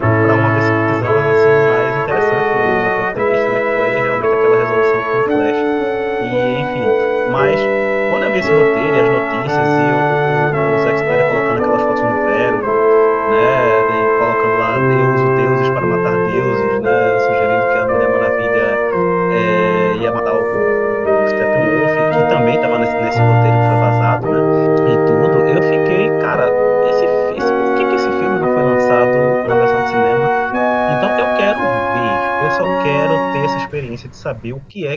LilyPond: <<
  \new Staff \with { instrumentName = "trumpet" } { \time 4/4 \tempo 4 = 57 a'4 cis''4 dis''4 e''4 | cis''4 fis''2 e''4~ | e''4 fis''4 e''4 d''4 | c''1 |
f''4 d''4 c''4 d''4 | dis''4 f''2 dis''4~ | dis''2 fis''4 dis''4 | fis''4 gis''2 ais''4 | }
  \new Staff \with { instrumentName = "horn" } { \time 4/4 e'4 a'2 b'4 | a'2 b'2 | a'2.~ a'8 gis'8 | a'2 g'4 a'8 ais'8 |
c''4. ais'4 a'8 ais'4~ | ais'2. g'4~ | g'4 gis'4 fis'2 | ais'4 dis''4 cis''2 | }
  \new Staff \with { instrumentName = "trombone" } { \time 4/4 cis'4 e'4 fis'4 e'4~ | e'4 d'2. | cis'4 d'4 cis'8 b16 cis'16 d'4 | e'2. f'4~ |
f'1 | dis'2 d'4 ais4~ | ais4 b4 cis'4 b4 | fis'2 f'4 cis'4 | }
  \new Staff \with { instrumentName = "tuba" } { \time 4/4 a,4 a4 gis8 fis8 gis4 | a4 d'8 cis'8 b8 a8 g4 | a4 d4 a4 b4 | a2 c4 f8 g8 |
a4 ais4 f4 ais8 gis8 | g8 dis8 ais4 ais,4 dis4~ | dis4 gis4 ais4 b4 | ais4 b4 cis'4 fis4 | }
>>